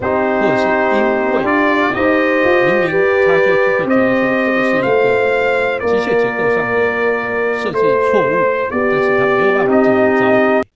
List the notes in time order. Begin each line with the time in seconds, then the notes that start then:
0.00 C4 D#4 G4 C5
1.42 D4 F4 D5
1.93 D#4 G4 C5 D#5
2.44 F4
2.87 G4 B4 D5
3.84 C4 C5 D#5
4.82 A3 F4 F5
5.79 A#3 A#4 D5
7.71 A3 C5
8.70 B3 G4 D5
9.66 C4 D#4 D#5